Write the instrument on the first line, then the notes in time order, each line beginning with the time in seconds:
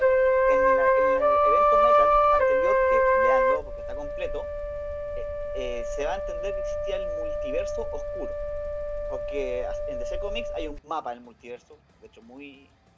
flute
0.00 C5
1.19 D5
2.39 C5
3.57 D5